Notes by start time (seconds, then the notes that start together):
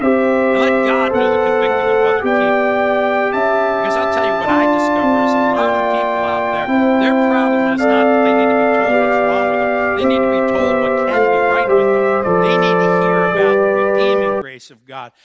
0.00 C4 G4 C5 E5
1.09 B3 A4 F#5
1.68 A3
2.20 B3 G4 D5 G5
3.32 C#4 E5 A5
4.44 D4 F4 D5
5.01 C4
5.56 A#3 G5
6.67 C4 E4 C5
7.78 A4 D5 F5
8.87 B3 G4
9.99 C4 C5 E5
10.57 B3
11.08 A3 F4 F5
11.66 G3 G4 E5
12.22 F3 A4 D5
13.32 G3 G4 B4